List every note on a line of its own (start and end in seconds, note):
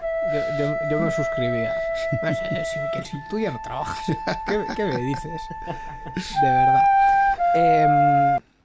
0.00 3.03 E5
3.03 6.33 A5
6.34 7.35 G5
7.37 8.38 F5